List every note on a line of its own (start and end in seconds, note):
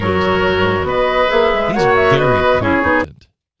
0.00 0.82 F#3
0.00 1.28 F#4
0.00 0.87 A#4
0.00 0.87 C#5
0.83 1.26 B3
0.83 1.74 B4
0.83 1.30 D#5
1.28 1.53 A#3
1.28 1.71 G#4
1.28 1.73 E5
1.53 1.75 G#3
1.73 2.18 A#3
1.73 2.61 F#4
1.73 2.18 C#5
1.73 1.94 F#5
1.95 2.17 E5
2.17 2.61 B3
2.17 2.62 B4
2.17 2.60 D#5
2.60 2.82 C#4
2.60 2.82 E4
2.60 3.04 G#4
2.60 3.04 C#5
2.82 3.04 B3
2.82 3.04 D#4